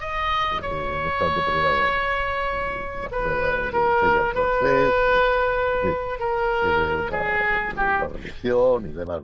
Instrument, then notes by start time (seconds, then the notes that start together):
oboe
0.00 D#5
0.62 C#5
3.11 B4
3.72 A#4
4.34 B4
6.19 A#4
7.11 G#4
7.76 G4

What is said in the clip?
Eh, no es tan depredador. La prueba enseña el francés, es decir, tiene una, la religión y demás.